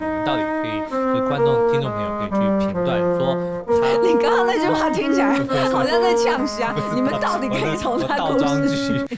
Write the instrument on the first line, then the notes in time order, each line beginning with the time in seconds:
bassoon
0.00 D#4
0.90 C4
1.36 A#3
1.82 G#3
2.30 G3
2.72 F3
3.66 A#3
4.54 D#4
5.00 C#4
5.47 C4
5.89 A#3
6.36 G#3
8.23 C#4